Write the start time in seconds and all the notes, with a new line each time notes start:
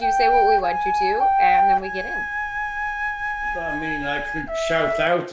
0.00 G5
0.61 G#5
1.19 G5
1.81 G#5
4.47 E5